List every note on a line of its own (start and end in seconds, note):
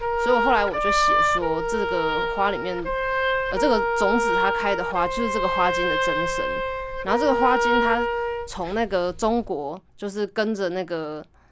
0.00 0.71 A#4
0.72 1.40 D5
1.40 2.81 A#4
2.84 3.55 C5
3.55 4.94 A#4
4.94 7.06 C5
7.07 8.48 A#4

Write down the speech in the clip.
所以我后来我就写说，这个花里面，呃，这个种子它开的花就是这个花精的真身，然后这个花精它。从那个中国，就是跟着那个